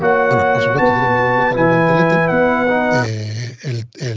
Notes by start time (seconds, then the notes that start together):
0.00 A#3 F#4 C#5 F#5
0.77 B3 B4 A5
1.53 E3 E4 G#5
2.27 B3 F#5
2.67 D#4